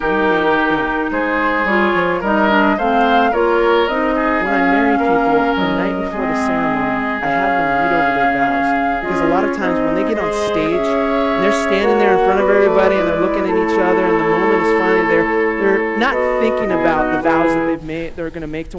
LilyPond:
<<
  \new Staff \with { instrumentName = "flute" } { \time 4/4 \tempo 4 = 108 ais'2 c''4 cis''4 | dis''4 f''4 cis''4 dis''4 | f''2 dis''2~ | dis''4 f''2.~ |
f''16 dis''8 cis''8 dis''2 e''8.~ | e''4~ e''16 fis''4 d''4.~ d''16~ | d''16 cis''2.~ cis''8.~ | cis''4 dis''2 b'4 | }
  \new Staff \with { instrumentName = "oboe" } { \time 4/4 g'2 gis'2 | ais'4 c''4 ais'4. gis'8~ | gis'4 ais'2 gis'4~ | gis'1~ |
gis'2~ gis'16 c''4 cis''8.~ | cis''2~ cis''16 b'4.~ b'16~ | b'16 a'2.~ a'8.~ | a'2 gis'8 fis'8 gis'4 | }
  \new Staff \with { instrumentName = "clarinet" } { \time 4/4 dis'2. f'4 | dis'8 d'8 c'4 f'4 dis'4 | cis'2. c'4~ | c'4 cis'2.~ |
cis'16 f'4 dis'4 gis'4.~ gis'16~ | gis'4~ gis'16 fis'2 e'8.~ | e'1~ | e'4 fis'4 e'8 dis'8 e'4 | }
  \new Staff \with { instrumentName = "bassoon" } { \time 4/4 dis2 gis4 g8 f8 | g4 a4 ais4 c'4 | cis'4 ais4 fis4 gis4~ | gis4 cis2.~ |
cis16 cis'4 c'4 gis4 cis'8.~ | cis'4~ cis'16 ais4 b8 a8 gis8.~ | gis16 a2.~ a8.~ | a4 b4 b,4 e4 | }
>>